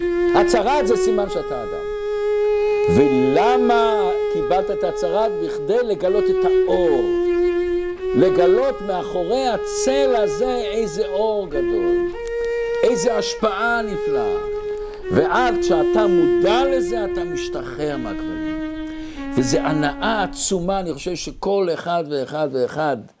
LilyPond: \new Staff \with { instrumentName = "viola" } { \time 4/4 \tempo 4 = 94 f'4 fis'4 gis'2~ | gis'1~ | gis'4. fis'4 f'4.~ | f'8 fis'4 gis'2~ gis'8~ |
gis'2 f'4 ais'4~ | ais'4 gis'2~ gis'8 fis'8 | f'1 | dis'2 cis'2 | }